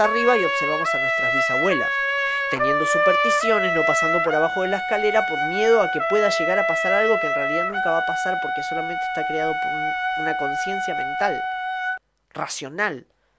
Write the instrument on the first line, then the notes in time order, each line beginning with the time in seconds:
trumpet
0.02 C#5
0.84 E5
1.69 C#5
2.59 D5
3.41 E5
4.29 F#5
5.99 E5
7.73 F#5